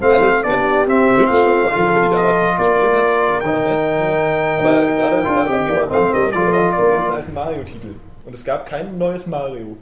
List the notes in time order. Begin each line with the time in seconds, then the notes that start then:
0.00 A3 C4 C5 F5
0.43 B3 D4 G4 D5
0.86 C4 E5
1.26 A3 F4 F5
1.68 F4 A4
1.76 F3
2.15 D#5
2.57 A#3 A#4 D5
3.40 D#3 D#4 G5
4.60 D#4
5.23 D4 F4
5.45 C4 G4 D#5
5.68 A#3 D5
5.88 A3 C4 C5 F5
6.12 G3 A#4 D#5
6.31 F3 F4 A4 D5
6.52 D#5
6.71 A#4 D5
6.79 A#3